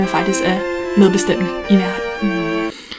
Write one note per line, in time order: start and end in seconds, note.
0.00 0.28 E4
0.00 0.28 G4
0.00 1.08 C5
0.00 0.54 G5
0.28 0.55 C4
0.28 0.56 E4
0.55 0.82 F4
0.55 1.64 F4
0.55 1.63 A5
0.83 1.07 E4
1.07 1.34 D4
1.07 2.17 D5
1.34 1.61 C4
1.63 2.19 A#3
1.63 2.18 A#4
1.63 2.70 G5
2.17 2.70 A3
2.17 2.70 E4
2.17 2.70 C#5